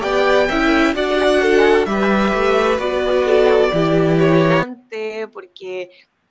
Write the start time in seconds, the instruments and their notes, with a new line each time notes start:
0.00 cello B3, viola G4, violin D5 G5
0.48 cello C#4, viola E4, violin E5
0.94 cello D4, viola F#4, violin D5 F#5
1.41 violin A4
1.85 cello G3, viola G4, violin B4 E5
2.33 cello A3
2.78 cello B3, viola F#4, violin D5
3.25 violin A4
3.72 cello E3, viola E4, violin G4
4.18 violin C#5